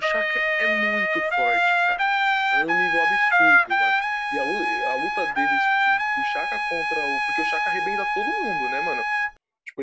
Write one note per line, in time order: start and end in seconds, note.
0.01 1.30 D#5
1.30 1.97 F5
1.98 2.65 G5
2.67 3.31 G#5
3.31 3.64 F5
3.69 4.01 G5
4.01 5.34 G#5
5.35 5.98 G5
5.98 9.32 G#5